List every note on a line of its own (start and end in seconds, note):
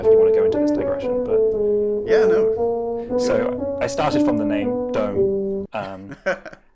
0.02 0.53 A3
0.53 0.79 D4
0.79 1.02 C#4
1.02 1.28 B3
1.28 1.52 A3
1.52 2.03 G#3
2.07 2.56 A3
2.56 3.08 A#3
3.09 3.58 B3
3.58 4.09 C#4
4.10 4.61 D4
4.61 5.12 B3
5.14 5.65 G3